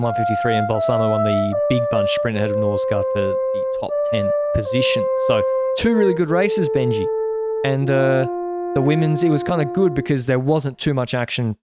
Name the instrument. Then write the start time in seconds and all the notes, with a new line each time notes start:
horn
0.00 F5
0.74 E5
1.52 D5
2.33 C5
3.88 D5
4.64 C5
5.81 A#4
6.25 A4
7.80 F4